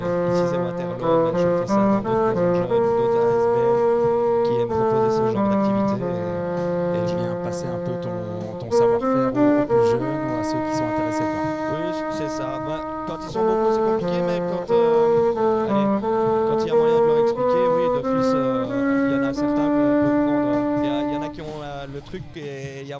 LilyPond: \new Staff \with { instrumentName = "bassoon" } { \time 4/4 \tempo 4 = 90 f4. e8 f8 g8 a8 f8 | ais2. a4 | g4 f2.~ | f4 ais8 c'8 d'8 ais8 dis'4~ |
dis'1 | a4 f4 ais4 a8 g8 | a4 ais4 b4 c'4 | cis'4 d'2. | }